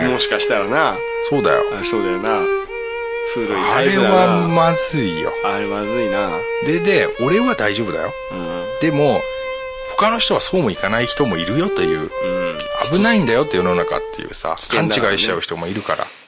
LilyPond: \new Staff \with { instrumentName = "violin" } { \time 4/4 \tempo 4 = 134 gis'2 ais'4 gis'4 | f'4 g'4 ais'2 | gis'2 c''4 ais'4~ | ais'4 c''4 ais'4 gis'4 |
cis''4 c''2.~ | c''1 | d''2 g'4 c''4 | d''4 c''8 ais'8 a'2 | }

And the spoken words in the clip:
もしかしたらな。そうだよ。あそうだよな。古いあれタイプだな。はまずいよ。あれまずいな。でで俺は大丈夫だよ。うん。でも他の人はそうもいかない人もいるよという。うん。危ないんだよって世の中っていうさね。違いしちゃう人もいるから。